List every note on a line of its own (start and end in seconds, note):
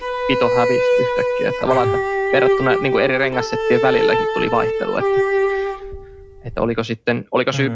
0.00 1.64 B4
1.64 3.31 G4
3.32 4.98 A4
4.98 5.81 G4